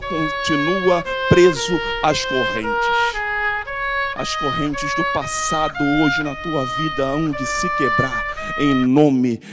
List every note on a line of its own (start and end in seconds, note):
0.01 1.04 C#5
1.04 1.55 C5
1.55 2.07 A#4
2.08 2.61 C5
2.63 3.13 A#4
3.13 3.65 G#4
3.66 4.16 C#5
4.16 4.68 D#5
4.72 5.20 C#5
5.20 5.72 D#5
5.73 6.24 F5
6.24 7.29 D#5
7.32 8.35 D5
8.35 8.86 D#5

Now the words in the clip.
continua preso às correntes? As correntes do passado hoje na tua vida hão de se quebrar em nome,